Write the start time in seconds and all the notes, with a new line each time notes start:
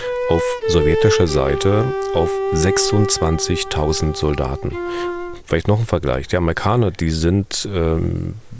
0.00 B4
0.61 A4
1.27 G4
4.72 F4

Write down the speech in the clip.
auf sowjetischer Seite auf 26.000 Soldaten. Vielleicht noch ein Vergleich. Die Amerikaner, die sind ähm,